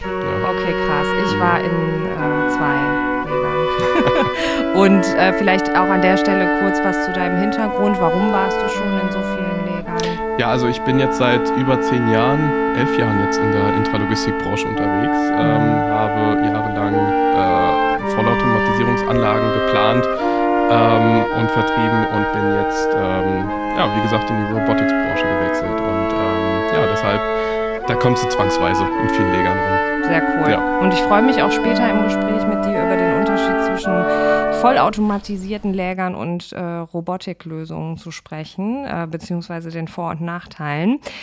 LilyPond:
<<
  \new Staff \with { instrumentName = "flute" } { \time 4/4 \tempo 4 = 55 cis''2 b'4 d''4 | e''4 fis''2. | e''1~ | e''4. fis''2 g''8~ |
g''8 ais''4 dis''4 f''4 g''8~ | g''4. gis''4 e''4.~ | e''4. fis''8 gis''8 a''4 fis''8~ | fis''4 e''2 d''4 | }
  \new Staff \with { instrumentName = "oboe" } { \time 4/4 ais'2 fis'4 b'4~ | b'8 a'2~ a'8 b'4~ | b'4 a'2.~ | a'2.~ a'8 ais'8 |
c''8 d''4 c''4 ais'4.~ | ais'4. c''4 gis'4 cis''8~ | cis''4. b'4 a'4. | b'2 a'8 g'8 fis'4 | }
  \new Staff \with { instrumentName = "clarinet" } { \time 4/4 fis'2 d'4 fis'4 | e'4 d'2.~ | d'2 cis'2~ | cis'4. d'2~ d'8~ |
d'8 g'2 f'4 dis'8~ | dis'2~ dis'8 cis'8 dis'8 e'8~ | e'8 a'4 fis'8 e'4 d'4~ | d'2 cis'4 a4 | }
  \new Staff \with { instrumentName = "bassoon" } { \time 4/4 fis2 b,4 b4 | cis'4 d'4. cis'8 b8 a8 | g4 a2.~ | a4. d'2 ais8 |
a8 g4 c'4 d'4 dis'8~ | dis'8 dis4 gis4 cis'8 b8 a8~ | a4. b4 cis'8 d'8 cis'8 | b8 a8 g4 a4 d4 | }
>>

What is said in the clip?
Ja. Okay, krass. Ich mhm. war in äh, zwei Legern. und äh, vielleicht auch an der Stelle kurz was zu deinem Hintergrund. Warum warst du schon in so vielen Legern? Ja, also ich bin jetzt seit über zehn Jahren, elf Jahren jetzt in der Intralogistikbranche unterwegs, mhm. ähm, habe jahrelang äh, Vollautomatisierungsanlagen geplant ähm, und vertrieben und bin jetzt, ähm, ja, wie gesagt, in die Robotics-Branche gewechselt. Und ähm, ja, deshalb da kommst du zwangsweise in vielen Legern rum. Sehr cool. Ja. Und ich freue mich auch später im Gespräch mit dir über den Unterschied zwischen vollautomatisierten Lägern und äh, Robotiklösungen zu sprechen, äh, beziehungsweise den Vor- und Nachteilen.